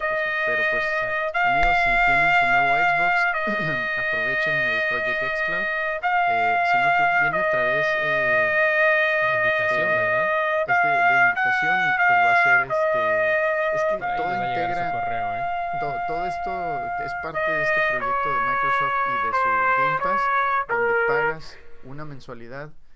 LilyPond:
\new Staff \with { instrumentName = "trumpet" } { \time 4/4 \tempo 4 = 90 dis''2 f''2~ | f''4 dis''2.~ | dis''4 f''2 dis''4~ | dis''1 |
f''4 fis''4 f''4 dis''4~ | dis''4 f''2.~ | f''2 dis''4 cis''4~ | cis''4 c''4 cis''4 ais'4 | }